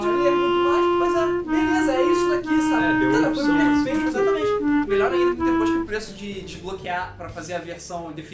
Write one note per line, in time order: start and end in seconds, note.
0.00 1.44 F4
1.44 1.92 D#4
1.93 2.41 F4
2.42 3.39 D#4
3.39 3.86 D4
3.86 4.10 D#4
4.14 4.38 G4
4.38 4.60 G#4
4.60 4.84 D4
4.86 5.09 G4
5.09 5.33 F4
5.36 5.85 E4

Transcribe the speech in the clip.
multiplayer muito mais. Pois é, beleza, é isso daqui, sabe? É, deu Cara, opção, foi assim. perfeito. Exatamente. Melhor ainda que depois que o preço de desbloquear pra fazer a versão,